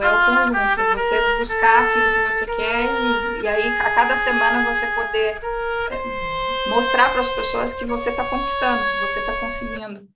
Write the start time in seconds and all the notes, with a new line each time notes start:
0.01 F4
0.52 G4
0.76 A4
0.96 A#4
1.48 A4
2.47 A#4
3.43 G#4
5.42 A#4
5.90 C5
7.88 C#5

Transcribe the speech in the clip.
é o conjunto, você buscar aquilo que você quer e, e aí a cada semana você poder é, mostrar para as pessoas que você está conquistando, que você está conseguindo,